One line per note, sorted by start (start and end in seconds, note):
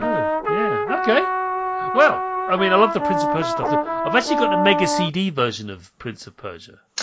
0.01 0.43 D#4
0.45 0.87 G#4
0.87 2.56 F#4
2.56 2.99 E4
2.99 3.39 D4
3.39 3.61 E4
3.65 3.85 D4
3.85 4.26 E4
4.26 5.10 D4